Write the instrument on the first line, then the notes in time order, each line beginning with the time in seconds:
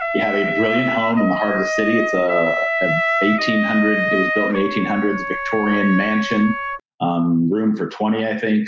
trumpet
0.00 E5
1.16 D#5
2.28 E5
3.38 D#5
4.53 C#5